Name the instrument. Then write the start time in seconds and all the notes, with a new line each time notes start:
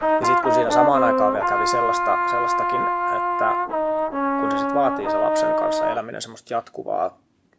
trombone
0.01 D#4
0.22 F4
0.44 D#4
0.69 D4
0.92 C4
1.42 F4
3.69 D#4
4.11 C#4
5.05 D#4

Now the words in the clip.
Ja sitten kun siinä samaan aikaan vielä kävi sellaista, sellaistakin, että kun se sitten vaatii se lapsen kanssa eläminen semmoista jatkuvaa